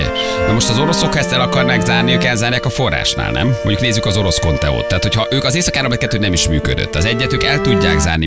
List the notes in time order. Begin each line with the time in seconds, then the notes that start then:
0.00 A3 C4 C5 F5
0.58 G3 A#4 D#5
1.17 F3 F4 A4 D5
1.73 D#5
2.31 A#3 A#4 D5
5.79 A3
6.93 G4 E5
7.56 G3